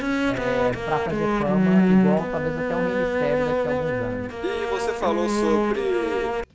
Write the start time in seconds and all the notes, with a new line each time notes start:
0.00 C#4
0.37 B3
0.74 A#3
1.10 G#3
1.46 F#3
2.18 B3
4.29 A#3
5.05 G#3
5.75 A#3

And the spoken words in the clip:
é, para fazer fama, igual talvez até um Rei Mistério daqui a alguns anos. E você falou sobre